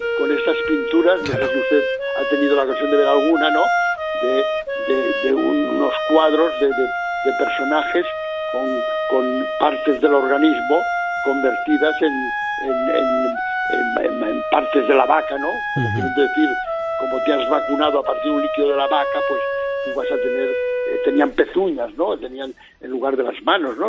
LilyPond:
\new Staff \with { instrumentName = "clarinet" } { \time 4/4 \tempo 4 = 90 ais'2 c''4 cis''4 | dis''4 f''4 dis''4 cis''4 | dis''2 f''2 | dis''2. f''4~ |
f''4. fis''8 gis''4 e''4 | fis''4 dis''2 gis''4 | fis''4 e''2 dis''4 | cis''2 b'2 | }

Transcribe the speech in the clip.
Con estas pinturas, no sé si usted ha tenido la ocasión de ver alguna, ¿no? De, de, de un- unos cuadros de, de- de personajes con, con partes del organismo convertidas en, en, en- partes de la vaca, ¿no? Como queriendo decir, como te has vacunado a partir de un líquido de la vaca, pues tú vas a tener, eh, tenían pezuñas, ¿no? Tenían en lugar de las manos, ¿no?